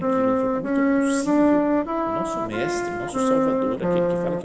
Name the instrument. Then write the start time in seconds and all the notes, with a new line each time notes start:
bassoon
0.00 C4
0.62 C#4
1.24 D4
1.85 E4
2.51 F4
3.13 C4
3.81 F3